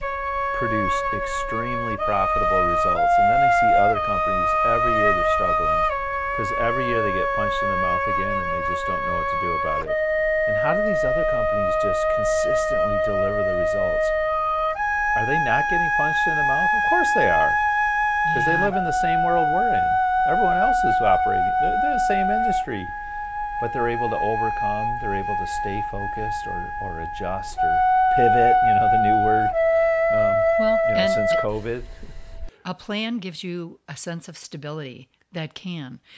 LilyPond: \new Staff \with { instrumentName = "flute" } { \time 4/4 \tempo 4 = 61 cis''2 dis''4 f''4 | dis''2 cis''2~ | cis''2 dis''2~ | dis''2. gis''4~ |
gis''2. fis''4~ | fis''2. gis''4~ | gis''1 | fis''2 e''2 | }